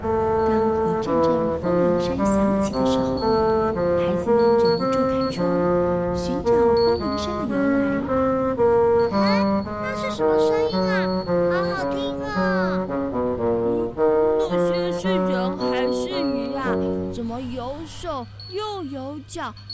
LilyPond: \new Staff \with { instrumentName = "bassoon" } { \time 4/4 \tempo 4 = 112 a2 e4 f4 | g4 c4 a4 f4 | ais4 c'4 f2 | ais4 gis4 cis'4 c'4 |
ais4 g4 gis4 dis4 | fis4 f4 cis4 fis4 | cis8 b,8 ais,4 dis4 f4 | fis4 b,4 cis4 fis,4 | }